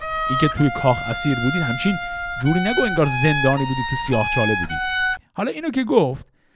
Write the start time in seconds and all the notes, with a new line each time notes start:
0.00 D#5
0.56 F5
2.44 F#5
3.03 G#5
3.56 A#5
4.11 G#5
4.69 F#5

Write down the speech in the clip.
این که توی کاخ اسیر بودید همچین جوری نگو انگار زندانی بودید تو سیاه چاله بودید. حالا اینو که گفت